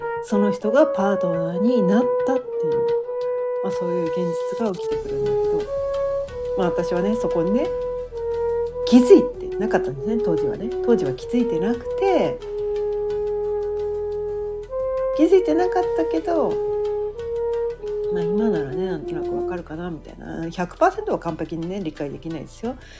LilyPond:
\new Staff \with { instrumentName = "horn" } { \time 4/4 \tempo 4 = 98 ais'8 b'8 cis''4. b'4. | ais'4 b'2~ b'8. a'16~ | a'16 gis'4 cis''4 b'4.~ b'16~ | b'4~ b'16 ais'4 b'4 fis'8.~ |
fis'16 gis'4 fis'4 ais'4 b'8.~ | b'16 gis'2.~ gis'8. | c''4 ais'4. gis'4. | ais'4 gis'4. fis'8 f'4 | }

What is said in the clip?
その人がパートナーになったっていう、まあ、そういう現実が起きてくるんだけど、まあ、私はねそこにね気づいてなかったんですね当時はね当時は気づいてなくて気づいてなかったけど まあ今ならねなんとなくわかるかなみたいな100%は完璧にね理解できないですよ。